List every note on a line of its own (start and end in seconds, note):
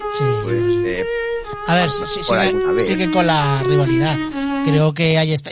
0.00 0.46 G#4
0.46 0.94 F4
0.97 1.44 A#4
1.44 2.40 G#4
2.40 2.86 F#4
2.86 3.34 D#4
3.39 3.60 G#4
3.60 3.84 F#4
3.84 4.08 E4
4.10 4.31 D#4
4.31 4.79 C#4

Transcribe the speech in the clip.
Sí, Pues, sí. eh, A ver, sigue- vez. siguen con la rivalidad. Creo que ahí está.